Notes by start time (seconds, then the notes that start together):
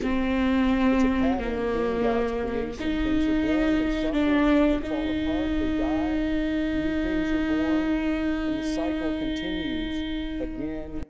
0.02 C4
1.38 A#3
2.79 D#4
4.12 D4
4.82 D#4